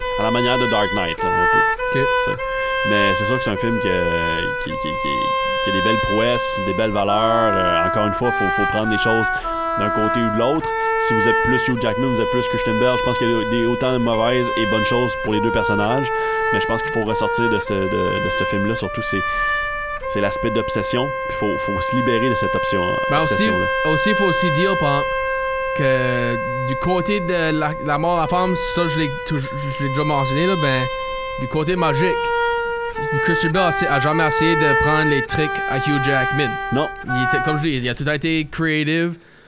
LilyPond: \new Staff \with { instrumentName = "oboe" } { \time 4/4 \tempo 4 = 51 b'4 a'8 b'8 c''4 b'4 | c''2 e'4 g'8 fis'8 | e'4 a'4 b'2 | c''4 ais'8 a'4 ais'8 c''4 |
d''4 c''2.~ | c''1 | b'4 c''2 ais'4 | a'8 g'8 a'4 g'4. fis'8 | }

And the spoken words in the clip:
À la manière de Dark Knight, là, un peu. OK. Mais c'est sûr que c'est un film qui, a- qui, qui- qui- qui a des belles prouesses, des belles valeurs. Euh, encore une fois, il faut, faut prendre les choses d'un côté ou de l'autre. Si vous êtes plus Hugh Jackman, vous êtes plus Christian Bell, je pense qu'il y a des, autant de mauvaises et bonnes choses pour les deux personnages. Mais je pense qu'il faut ressortir de ce, de, de ce film-là. Surtout, c'est, c'est l'aspect d'obsession. Puis il faut, faut se libérer de cette option, Ben aussi, obsession-là. aussi, il faut aussi dire, par exemple, que du côté de la, la mort de la femme, ça, je l'ai je l'ai déjà mentionné, là, ben, du côté magique, Christian Bale a, a jamais essayé de prendre les tricks à Hugh Jackman. Non, Il était, comme je dis, il a tout été creative.